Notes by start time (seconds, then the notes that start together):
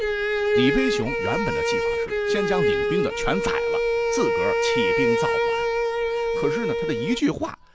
0.00 G#4
1.05 A#4
2.09 G#4
3.09 A#4